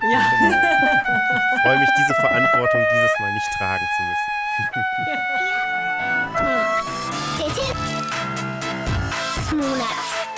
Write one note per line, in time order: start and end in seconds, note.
0.00 0.50 A5
0.50 1.03 G5
1.04 1.57 F#5
1.57 2.09 G5
2.09 2.61 E5
2.63 3.14 D#5
3.14 4.72 G#5
4.72 6.30 F#5
6.33 6.86 E5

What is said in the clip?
Ja. Genau. Ich freue mich, diese Verantwortung dieses Mal nicht tragen zu müssen. Ja. Monats.